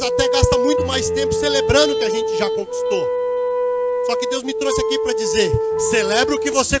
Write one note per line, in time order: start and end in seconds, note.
0.00 0.88 B4
0.91 2.66 A4
2.66 4.43 B4
4.43 6.61 A4